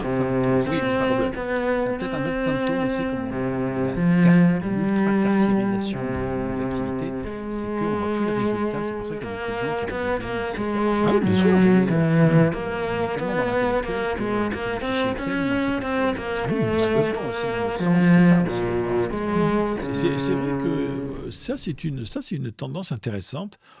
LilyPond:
\new Staff \with { instrumentName = "cello" } { \time 4/4 \tempo 4 = 91 c4 c'4 b4 c'4~ | c'4 c4 f4 g4~ | g4 c2 gis4~ | gis2 ais4 b8 ais8 |
gis4 fis4 e4 ais4 | b4 ais8 gis8 ais8 c'8 cis'4 | c'8 ais8 a4 ais4 f4 | ais,4 gis4 cis2 | }